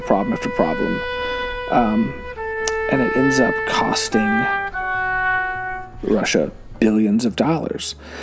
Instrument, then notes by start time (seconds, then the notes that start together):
oboe
0.00 B4
2.36 A4
4.11 G4
4.72 F#4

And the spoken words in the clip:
problem after problem. Um, and it ends up costing Russia billions of dollars.